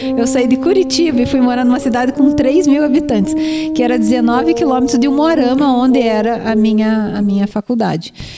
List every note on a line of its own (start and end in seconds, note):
0.00 1.07 C4
1.12 2.14 C#4
2.14 3.21 D4
3.22 4.29 D#4
4.30 5.33 A#3
5.33 5.87 C4
5.90 6.44 A#3
6.47 7.51 G#3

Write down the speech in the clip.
Eu saí de Curitiba e fui morar numa cidade com 3 mil habitantes, que era 19 quilômetros de Umorama, onde era a minha, a minha faculdade.